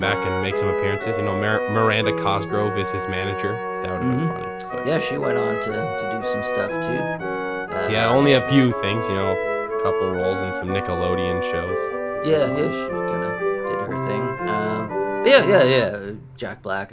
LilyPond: <<
  \new Staff \with { instrumentName = "trumpet" } { \time 4/4 \tempo 4 = 121 fis''4 e''2 dis''4 | cis''1~ | cis''4. dis''4 e''4 fis''8~ | fis''8 dis''4 gis''4 fis''4 e''8~ |
e''8 dis''4 cis''4 e''4 cis''8~ | cis''8 fis''4 d''2~ d''8~ | d''4 e''4 d''2 | c''2 b'4 c''4 | }
  \new Staff \with { instrumentName = "horn" } { \time 4/4 ais'4 b'4 cis''4 b'4~ | b'4 ais'2.~ | ais'4. b'2 cis''8~ | cis''8 b'2 ais'4 b'8 |
cis''8 b'8 a'8 gis'8 a'8 b'4 a'8~ | a'8 cis''4 b'2 c''8 | d''4. c''4. b'4 | g'4 a'4 g'2 | }
  \new Staff \with { instrumentName = "trombone" } { \time 4/4 cis'4 gis'4 fis'2 | gis'4 fis'2.~ | fis'2~ fis'8 gis'4 fis'8~ | fis'4. e'8 dis'8 cis'4 gis'8 |
fis'4. e'2~ e'8~ | e'8 cis'4 fis'2 g'8~ | g'2 a'4 g'8 f'8 | e'4 f'8 e'8 d'4 e'4 | }
  \new Staff \with { instrumentName = "tuba" } { \time 4/4 fis4 gis4 ais4 b4 | e4 fis2.~ | fis4. b8 ais8 gis4 ais8~ | ais8 b4 e4 fis4 gis8 |
ais8 b8 c'8 cis'8 b8 a8 gis8 a8~ | a8 ais4 b2 a8 | b8 g8 c'4 f4 g4 | c4 f4 g4 c4 | }
>>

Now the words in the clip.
back and make some appearances. You know, Mir- Miranda Cosgrove is his manager. That would have Mhm. been funny. But Yeah, she went on to to do some stuff too. yeah, Uh, only a few things, you know, a couple roles in some Nickelodeon shows. Yeah, yeah, she kind of did her thing. Um, yeah, yeah, yeah. Jack Black